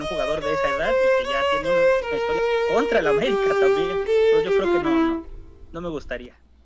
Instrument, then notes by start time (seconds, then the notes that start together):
violin
0.00 D#5
0.41 C#5
0.84 C5
1.24 C#5
1.63 C5
2.02 A#4
3.02 G#4
3.25 G4
4.06 A4
4.47 G4
4.63 F4
4.84 E4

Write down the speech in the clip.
un jugador de esa edad y que ya tiene una, historia contra el América también. Entonces yo creo que no, no, no me gustaría.